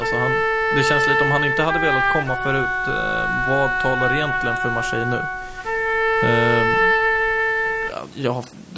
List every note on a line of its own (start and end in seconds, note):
0.00 1.67 A4
1.67 2.24 G4
2.26 5.64 F#4
5.64 7.91 A4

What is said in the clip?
Alltså han, det känns lite om han inte hade velat komma förut. Eh, vad talar egentligen för Marseille nu? Eh, ja,